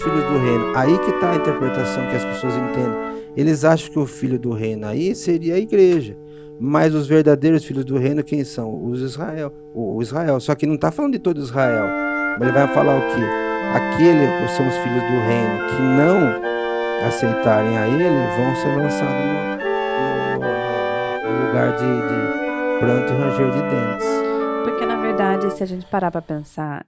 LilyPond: <<
  \new Staff \with { instrumentName = "trumpet" } { \time 4/4 \tempo 4 = 75 cis''4 d''4 e''2 | fis''1~ | fis''1~ | fis''2~ fis''8 f''4 g''8~ |
g''8 a''2. f''8~ | f''8 g''2 a''4 g''8~ | g''8 a''4 g''4. fis''4~ | fis''4 e''4. d''4. | }
  \new Staff \with { instrumentName = "clarinet" } { \time 4/4 a'8 gis'8 fis'4 b'4 a'4~ | a'1~ | a'1~ | a'2.~ a'8 c''8~ |
c''1~ | c''8 d''4 c''2 b'8~ | b'8 cis''4 d''4 a'4. | b'2 a'2 | }
  \new Staff \with { instrumentName = "saxophone" } { \time 4/4 fis'8 e'8 d'2 cis'4 | d'1~ | d'1~ | d'2.~ d'8 e'8~ |
e'4. f'2~ f'8~ | f'4. e'4 f'8 e'8 d'8~ | d'8 g'4 fis'4 e'8 d'4~ | d'2 cis'4 fis'4 | }
  \new Staff \with { instrumentName = "bassoon" } { \time 4/4 fis4 b8 a8 g4 a4 | d1~ | d1~ | d2~ d8 d'4 c'8 |
ais8 a8 g8 f4. g8 a8~ | a8 ais4 c'4 f4 g8~ | g8 a4 b4 cis'8 d'8 cis'8 | b8 a8 g4 a4 d4 | }
>>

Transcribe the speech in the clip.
filhos do reino? Aí que está a interpretação que as pessoas entendem. Eles acham que o filho do reino aí seria a igreja. Mas os verdadeiros filhos do reino, quem são? Os Israel. O, Israel. Só que não está falando de todo Israel. Mas ele vai falar o quê? Aquele que são os filhos do reino que não aceitarem a ele vão ser lançados no, no, no, no, no- no lugar de, de pranto e ranger de dentes. Porque, na verdade, se a gente parar para pensar,